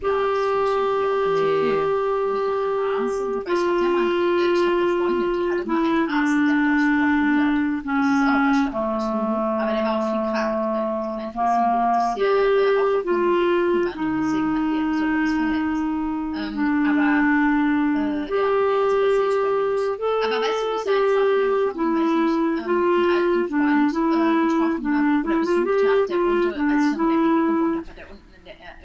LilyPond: \new Staff \with { instrumentName = "clarinet" } { \time 4/4 \tempo 4 = 69 g'1 | f'2~ f'8 e'8 d'4~ | d'4 cis'4 a2~ | a4 ais4 g'4 f'4 |
dis'2. d'4~ | d'4 g'2 a'4 | g'4 e'4 f'4 d'8 e'8~ | e'8 d'8 e'16 f'16 g'8 f'8 d'8 e'4 | }